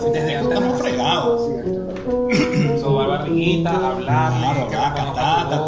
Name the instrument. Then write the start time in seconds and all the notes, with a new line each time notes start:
tuba
0.00 A#3
0.40 B3
1.21 A#3
1.64 F#3
2.05 B3
2.64 A#3
2.83 G#3
3.05 F#3
3.27 E3
3.70 F#3
4.08 B2